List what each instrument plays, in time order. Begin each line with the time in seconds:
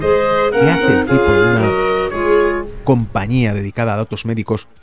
0.00 tuba G#3, clarinet G#4, violin C5, oboe D#5
0.51 tuba A#3, clarinet C#4, violin A#4, oboe F#5
0.80 tuba C4, clarinet D#4
1.06 tuba C#4, clarinet F4, violin G#4, oboe F5
1.57 tuba F#3, clarinet F#4, violin A#4, oboe D#5
2.09 tuba G#3, clarinet F4, violin G#4, oboe C#5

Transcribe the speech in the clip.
¿Qué, hace el tipo de una compañía dedicada a datos médicos